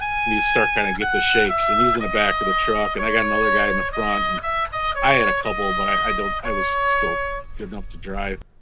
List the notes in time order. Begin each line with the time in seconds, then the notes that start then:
0.00 G#5
1.00 F#5
1.49 E5
1.99 D#5
2.97 C#5
3.92 D#5
4.42 E5
4.71 D#5
4.95 C#5
5.44 D#5
6.43 C#5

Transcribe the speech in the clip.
and he'd start kind of get the shakes and he's in the back of the truck and i got another guy in the front and i had a couple but i, I don't i was still good enough to drive.